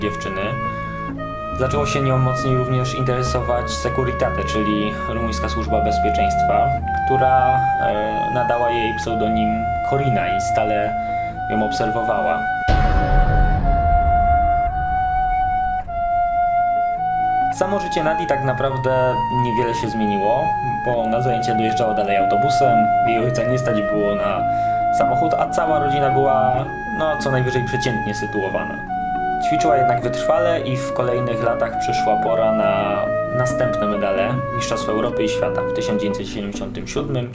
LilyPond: \new Staff \with { instrumentName = "flute" } { \time 4/4 \tempo 4 = 53 cis''4 dis''2 cis''4~ | cis''4 f''4 g''4 gis''4 | f''2 fis''2 | f''4 fis''4 f''4 fis''8 gis''8~ |
gis''8 ais''4 gis''4 fis''4 f''8~ | f''8 dis''4 f''4 fis''4 gis''8~ | gis''4. fis''8 f''8 dis''8 cis''4 | fis''8 e''8 dis''4 cis''4 b'4 | }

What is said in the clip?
dziewczyny. Zaczęło się nią mocniej również interesować Securitate, czyli rumuńska służba bezpieczeństwa, która e, nadała jej pseudonim Corina i stale ją obserwowała. Samo życie Nadi tak naprawdę niewiele się zmieniło, bo na zajęcia dojeżdżała dalej autobusem, jej ojca nie stać było na samochód, a cała rodzina była no, co najwyżej przeciętnie sytuowana. Ćwiczyła jednak wytrwale i w kolejnych latach przyszła pora na następne medale Mistrzostw Europy i Świata w 1977,